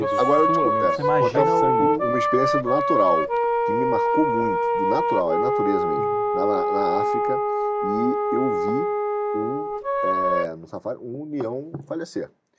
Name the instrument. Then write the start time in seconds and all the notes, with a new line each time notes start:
saxophone
0.00 C#5
0.99 B4
1.33 A4
1.97 D5
2.63 C#5
3.27 A#4
5.24 G#4
9.82 C#5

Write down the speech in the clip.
pessoa Agora eu te conto, é, Você imagina o- uma experiência do natural que me marcou muito, do natural, é natureza mesmo, na, na África, e eu vi um, é, no safari, um leão falecer.